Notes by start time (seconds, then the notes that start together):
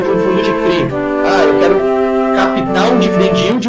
0.00 A3 E4 A4 C5
0.89 B3 D4 G4 D5
1.76 C4 E5
2.65 F#3 A4 D5
3.12 A3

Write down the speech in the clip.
de um fundo de CRI? Ah, eu quero captar um dividend yield